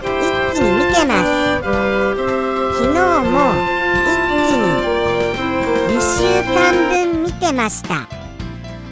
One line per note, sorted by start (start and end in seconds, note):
0.00 0.56 E4
0.00 0.55 G4
0.00 1.07 C5
0.00 0.54 G5
0.54 1.06 F4
0.54 1.09 F4
0.54 1.07 A5
1.06 1.63 B3
1.06 1.60 D4
1.06 1.61 D5
1.06 1.61 G5
1.61 2.16 G3
1.61 3.23 G4
1.61 2.14 B4
1.61 2.15 F5
2.16 2.69 C4
2.16 4.27 C5
2.16 3.23 E5
2.69 3.21 C3
3.21 3.74 F3
3.21 5.37 F4
3.21 4.82 A5
3.74 4.01 F4
4.03 4.29 E4
4.27 4.56 D4
4.27 5.34 D5
4.58 4.84 C4
4.82 5.35 A#3
4.82 5.89 G5
5.35 5.62 C4
5.35 5.90 E4
5.35 6.15 C5
5.64 5.91 A#3
5.92 6.16 A3
5.92 6.42 F4
5.92 6.21 F5
6.15 6.42 A#3
6.15 6.42 D5
6.15 6.96 G5
6.42 6.96 C4
6.42 6.96 E4
6.42 6.69 C5
6.69 6.96 A#4